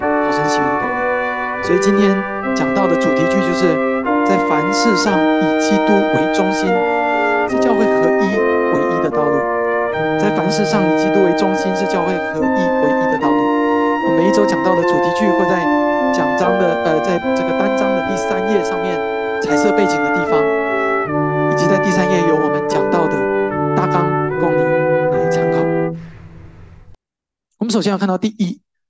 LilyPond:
<<
  \new Staff \with { instrumentName = "trumpet" } { \time 4/4 \tempo 4 = 74 d''2. e''4~ | e''4 f''4~ f''16 g''4.~ g''16~ | g''16 f''4 dis''2 d''8.~ | d''16 g''2. a''8.~ |
a''16 ais''2 a''4.~ a''16~ | a''16 g''2.~ g''8. | f''4 e''4 d''2 | b'4 a'4 b'4 g'4 | }
  \new Staff \with { instrumentName = "horn" } { \time 4/4 a'4 b'2 c''4~ | c''4 ais'2.~ | ais'8. gis'8 g'4 f'4 ais'8.~ | ais'2.~ ais'16 c''8.~ |
c''16 ais'4 c''2 d''8.~ | d''4~ d''16 c''4 a'4.~ a'16~ | a'4. g'8 fis'4 a'4~ | a'8 g'8 fis'2 e'4 | }
  \new Staff \with { instrumentName = "trombone" } { \time 4/4 fis'2 g'2~ | g'4 f'4~ f'16 dis'4.~ dis'16~ | dis'16 d'4 dis'4 c'4 f'8.~ | f'16 dis'2.~ dis'8.~ |
dis'16 f'4 c'4 f'4.~ f'16~ | f'4~ f'16 e'2~ e'8. | d'4 cis'4 d'2~ | d'2 b2 | }
  \new Staff \with { instrumentName = "tuba" } { \time 4/4 d'4 b4 g4 c'4~ | c'4 d'4~ d'16 dis'4.~ dis'16~ | dis'16 ais4 c'4 a4 ais8.~ | ais16 dis4 dis'4 cis'4 c'8.~ |
c'16 d'4 e'4 f'8 e'8 d'8 c'16~ | c'16 ais4 c'4 cis'4.~ cis'16 | d'4 a4 d4 fis4 | g4 d4 dis4 e4 | }
>>